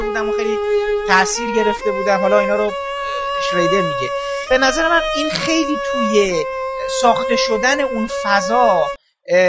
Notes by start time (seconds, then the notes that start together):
0.00 G#4
1.34 A#4
1.80 C5
2.68 C#5
4.47 D#5
5.38 C#5
6.29 C5
8.08 C#5